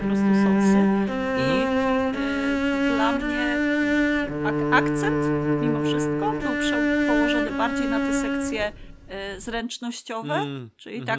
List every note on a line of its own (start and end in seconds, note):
0.00 1.07 G3
1.07 2.14 C4
2.14 3.20 C#4
3.20 4.27 D4
4.28 6.40 D3
6.40 7.48 D4
7.49 8.56 C#4